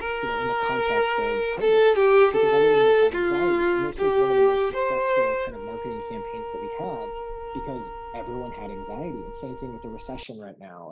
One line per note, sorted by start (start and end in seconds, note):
0.00 1.58 A#4
1.60 1.95 A4
1.95 2.33 G4
2.33 3.11 A4
3.12 3.91 F4
3.98 4.73 G4
4.73 5.50 C5
5.50 10.23 A#4